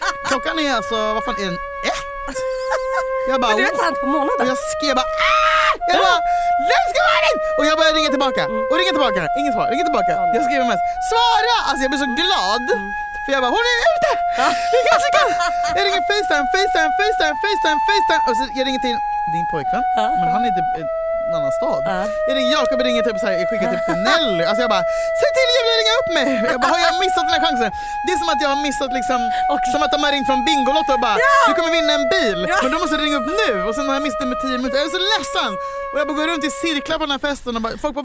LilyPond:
\new Staff \with { instrumentName = "flute" } { \time 4/4 \tempo 4 = 52 cis''2 c''4 cis''4 | dis''4 f''4 dis''4 c''4 | f''4. fis''8 gis''2 | f''2 fis''4 a''4 |
gis''4 fis''4 e''4 dis''4 | e''2. fis''4 | gis''4 fis''4 gis''4 e''4 | dis''2 cis''2 | }